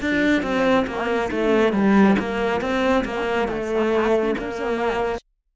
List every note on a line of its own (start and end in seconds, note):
0.00 0.42 D4
0.42 0.85 C4
0.87 1.30 A#3
1.30 1.72 A3
1.72 2.16 G3
2.19 2.60 A#3
2.60 3.04 C4
3.04 3.48 A#3
3.48 4.35 A3
4.38 5.18 A#3